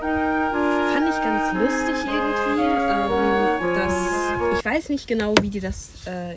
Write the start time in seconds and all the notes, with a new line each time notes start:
0.00 D#4 A#4 G5
0.50 D4 F4 G#5
1.02 D#4 G5
1.53 C4 G#4 G#5
2.05 G#3 G#4 C5
2.56 C#4 C#5 F5
3.07 A#3 C#4 F#5
3.34 D#4
3.58 F3 F4 G#5
3.85 F#3
4.10 G#3 C5
4.37 A#3 C#5